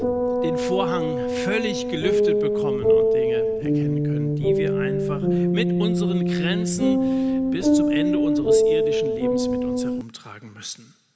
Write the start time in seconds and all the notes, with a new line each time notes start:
0.00 B3
2.01 G#3
2.81 A3
3.61 D3
4.43 G3
5.21 F3
6.79 C4
7.62 D4
8.44 A3
9.20 B3